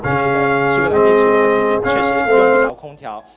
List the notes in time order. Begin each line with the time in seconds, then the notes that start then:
0.00 C#3 C#4 G#4 F5
0.90 G#3 C4 D#5
1.83 C#4 F5
2.25 A3 C4 C5